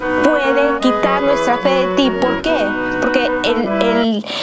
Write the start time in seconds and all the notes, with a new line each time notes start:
0.00 B3 D#4 F#4 B4
0.41 A#3 C#4 C#5
0.79 G#3 G#4 B4 D#5
1.02 F#3
1.21 E3 C#5
1.61 F#3 F#4
2.03 F#2 A#4
2.20 E4
2.42 B2 D#4 F#4 B4
3.24 B3
3.45 A3
3.63 G3 E4 B4 E5
3.84 A#4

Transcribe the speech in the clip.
puede quitar nuestra fe de ti. ¿Por qué? Porque el,